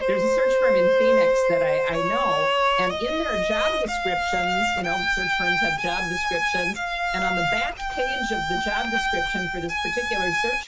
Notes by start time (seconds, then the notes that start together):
0.00 C5
1.93 C#5
2.89 D#5
3.87 F5
4.83 G5
5.78 G#5
6.75 F5
7.77 G5
9.68 G#5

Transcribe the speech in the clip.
there's a search firm in Phoenix that I, I know, and in their job descriptions, you know, search firms have job descriptions. And on the back page of the job description for this particular search